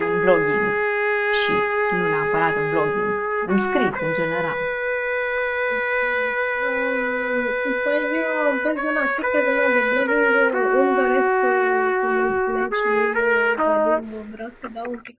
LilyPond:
\new Staff \with { instrumentName = "trumpet" } { \time 4/4 \tempo 4 = 137 gis'1~ | gis'1 | fis'4 b'2.~ | b'1~ |
b'1 | cis''4 b'2 ais'4 | fis'1~ | fis'4 gis'4 ais'4 dis'4 | }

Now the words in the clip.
în blogging? Și nu neapărat în blogging, în scris, în general. Um, păi eu, pe zona, strict pe zona de blogging, uh, îmi doresc, uh, cum îi spuneam și lui Vadim, vreau să dau un pic